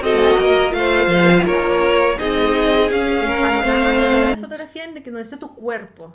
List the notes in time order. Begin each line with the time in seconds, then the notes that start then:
0.00 C4 F#4 A4 D#5
0.37 A#3 A#4
0.70 A3 F4 F5
0.78 C5
1.07 F3
1.44 A#3 A#4 C#5
2.17 C4 D#4 G#4 D#5
2.91 C#4 F5
3.27 A#4
3.62 A3 C4 C5